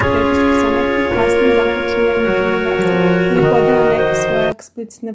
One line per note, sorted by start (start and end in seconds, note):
0.00 1.11 C#4
0.00 2.23 F4
0.00 1.12 G#4
0.00 3.36 C#5
1.13 2.25 A#3
1.13 3.95 A#4
2.23 2.81 F#3
2.23 4.50 F#4
2.81 3.37 F3
3.40 4.52 D#3
3.40 4.52 D#5
3.95 4.52 C5